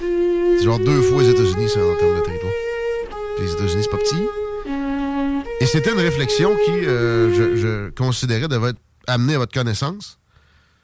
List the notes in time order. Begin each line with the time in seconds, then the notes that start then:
0.00 F4
0.75 F#4
1.52 G#4
2.29 A#4
3.11 G#4
4.65 C#4
5.45 A#4
6.23 G#4
6.81 F#4
6.97 F4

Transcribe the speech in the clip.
c'est genre deux fois les États-Unis, ça, en termes de territoire. Puis les États-Unis, c'est pas petit. Et c'était une réflexion qui, euh, je, considérais devait être amenée à votre connaissance.